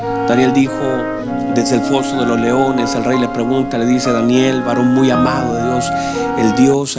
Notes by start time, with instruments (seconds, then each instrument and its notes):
0.00 bassoon A#3, clarinet C#4, oboe A#4, flute F#5
0.61 bassoon C4, clarinet D#4, oboe G#4, flute D#5
1.22 clarinet C#4, bassoon C#4, flute F5
2.47 bassoon C#3
3.68 bassoon C#4
4.28 bassoon C4, clarinet D#4, flute G#5
4.58 clarinet C#4
4.92 clarinet D#4
5.21 flute F#5
5.52 bassoon C#4, clarinet C#4, flute F5
6.12 bassoon A#3, oboe A#4, flute F#5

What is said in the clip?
Daniel dijo desde el foso de los leones, el rey le pregunta, le dice, Daniel, varón muy amado de Dios, el Dios